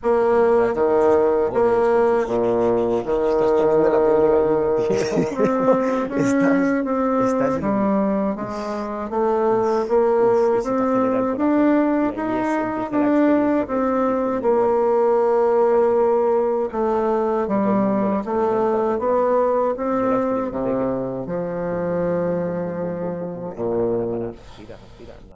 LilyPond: \new Staff \with { instrumentName = "bassoon" } { \time 4/4 \tempo 4 = 79 ais4 dis4 ais4 ais,4 | dis2. c'4 | cis'4 c'4 g4 gis4 | a4 ais4 c'4 d'4 |
dis'4 d'4 c'4 ais4~ | ais2 a4 g4 | a4 b4 c'4 c4 | f2. ais,4 | }